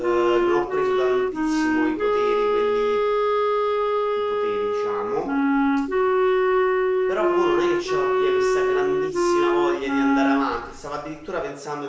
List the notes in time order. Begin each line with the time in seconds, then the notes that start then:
0.00 F4
0.67 F#4
1.32 D#4
1.96 G#4
5.23 C#4
5.88 F#4
7.17 F4
7.84 F#4
9.12 F4
9.84 C#4